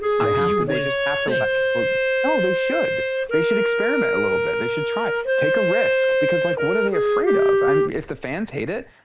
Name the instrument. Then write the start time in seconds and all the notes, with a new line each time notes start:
clarinet
0.00 G#4
0.67 C#5
1.30 C5
3.29 A#4
5.25 C5
6.57 A#4
6.91 G#4
7.24 G4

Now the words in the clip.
They Uh, have you to. They just have to. Let, well, no, they should. They should experiment a little bit. They should try take a risk because, like, what are they afraid of? I mean, if the fans hate it,